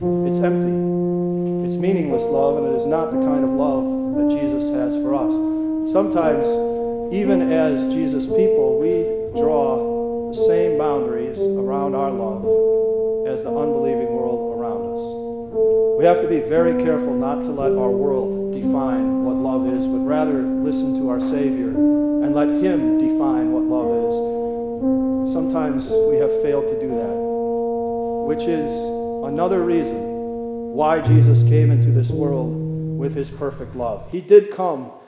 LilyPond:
\new Staff \with { instrumentName = "tuba" } { \time 4/4 \tempo 4 = 58 f2 ais4 c'4 | d'4 dis'4 ais4 c'4 | a4 ais4 a4 g4 | a4 ais2 a4 |
b4 g4 c'2~ | c'4 d'4 dis'4 ais4 | c'4 a4 ais2~ | ais2 ais,4 dis4 | }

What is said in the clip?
it's empty. It's meaningless love, and it is not the kind of love that Jesus has for us. Sometimes, even as Jesus' people, we draw the same boundaries around our love as the unbelieving world around us. We have to be very careful not to let our world define what love is, but rather listen to our Savior and let Him define what love is. And sometimes we have failed to do that, which is another reason why Jesus came into this world with His perfect love. He did come